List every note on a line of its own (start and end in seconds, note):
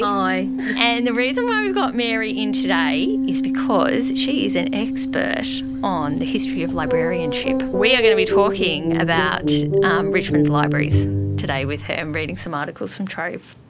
0.00 6.86 C4
6.86 7.43 B3
7.44 7.72 C4
7.72 7.99 B3
7.99 8.28 A3
8.29 8.57 G3
8.57 8.83 F#3
8.83 9.11 E3
9.15 9.41 F#3
9.41 9.70 D3
9.70 10.27 G3
10.29 10.86 D3
10.90 11.47 G2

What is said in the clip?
Hi. And the reason why we've got Mary in today is because she is an expert on the history of librarianship. We are going to be talking about um, Richmond's libraries today with her and reading some articles from Trove.